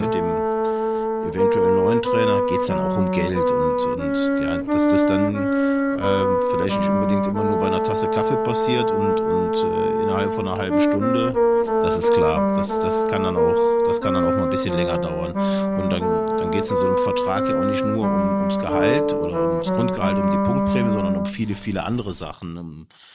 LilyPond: \new Staff \with { instrumentName = "bassoon" } { \time 4/4 \tempo 4 = 90 a2 ais4 b4 | fis4 b4 cis'4 d'4 | cis'4 b4 g4 a4~ | a1 |
d'8 c'8 ais8 a8 ais8 g8 a4 | ais4 c'4 f4 g4 | a4 b4 c'4 g4 | d4 e8 fis8 g2 | }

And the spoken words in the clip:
mit dem eventuell neuen Trainer, geht's dann auch um Geld und und ja, dass das dann äh, vielleicht nicht unbedingt immer nur bei einer Tasse Kaffee passiert und und äh, innerhalb von einer halben Stunde, das ist klar. Das das kann dann auch das kann dann auch mal ein bisschen länger dauern und dann dann geht's in so einem Vertrag ja auch nicht nur um ums Gehalt oder ums Grundgehalt, um die Punktprämie, sondern um viele viele andere Sachen, um